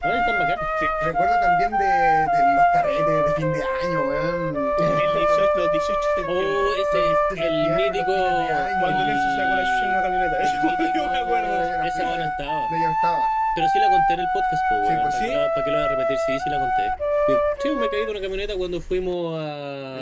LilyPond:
\new Staff \with { instrumentName = "flute" } { \time 4/4 \tempo 4 = 106 f''4 dis''4 f''4 g''4 | f''4 d''4 c''2 | d''2. cis''4 | d''4 e''4 fis''2~ |
fis''1~ | fis''2 a''2 | g''4 fis''2 e''4~ | e''4 fis''4 d''4 cis''4 | }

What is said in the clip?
No, están bacanes. Sí. Recuerdo también de, de los carretes de fin de año, weón. El 18, los 18 de Oh, ese, Los 17 de el mítico. Cuando el- Nelson sacó la chucha en una camioneta. Eso mítico- yo me acuerdo. Esa buena estaba. No, yo no estaba. Pero sí la conté en el podcast, pues, Sí, weón. pues ¿Para, sí. para qué lo voy a repetir? Sí, sí la conté. Sí, me caí de una camioneta cuando fuimos a.